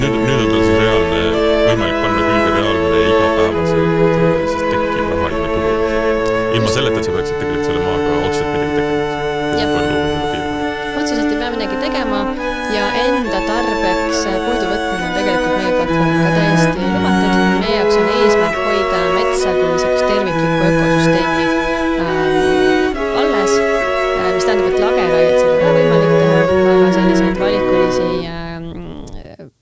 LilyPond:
<<
  \new Staff \with { instrumentName = "violin" } { \time 4/4 \tempo 4 = 68 cis''4. d''8 e''4 cis''4 | b'2 cis''2 | fis''1~ | fis''2 gis''4 a''4 |
fis''2 gis''4 fis''4 | e''2 dis''4 gis''4~ | gis''4 fis''4 e''2 | dis''4 cis''2 b'4 | }
  \new Staff \with { instrumentName = "violin" } { \time 4/4 a'2 b'4 a'4 | gis'4 b'4 a'2~ | a'1~ | a'2 b'4 cis''4~ |
cis''4 b'2 ais'4 | b'4 cis''4 b'2~ | b'2 cis''2 | b'2 ais'4 fis'4 | }
  \new Staff \with { instrumentName = "viola" } { \time 4/4 e'1~ | e'1 | d'1~ | d'2. e'4~ |
e'4 dis'4 e'8 dis'8 cis'4 | gis'4 fis'2 e'4~ | e'4 fis'4 gis'4 fis'4~ | fis'4 gis'4 fis'8 e'8 dis'4 | }
  \new Staff \with { instrumentName = "cello" } { \time 4/4 a,4 a4 gis4 a4 | e4 gis4 a4 a,4 | d1 | d'4 c'4 b4 a4~ |
a4 b4 e4 fis4 | gis4 ais4 b4 e4 | e'4 dis'4 cis'4 ais4 | b4 e4 fis4 b,4 | }
>>